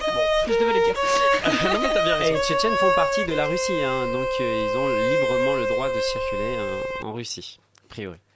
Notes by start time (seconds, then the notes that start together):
0.00 D#5
0.47 A#4
0.95 C#5
1.42 D#5
2.34 C#5
3.29 C5